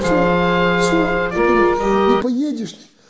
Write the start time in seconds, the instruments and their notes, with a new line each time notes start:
0.00 double bass F3, viola G#4, saxophone C5, oboe F5
1.30 double bass A#3, viola F4, saxophone A#4, oboe D5
1.57 double bass G#3
1.79 double bass G3, viola G4, oboe D#5